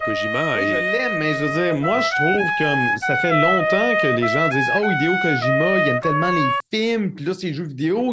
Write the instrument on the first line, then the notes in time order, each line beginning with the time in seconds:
trumpet
0.00 D#5
1.82 E5
2.11 F#5
2.38 G#5
3.01 F#5
3.30 E5
3.59 D#5
4.21 E5
4.50 G#5
4.82 F#5
5.41 D#5
6.02 C#5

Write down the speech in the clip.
Kojima. Oui, et... Je l'aime, mais je veux dire, moi, je trouve comme ça fait longtemps que les gens disent Oh, Hideo Kojima, il aime tellement les films, puis là, ces jeux vidéo,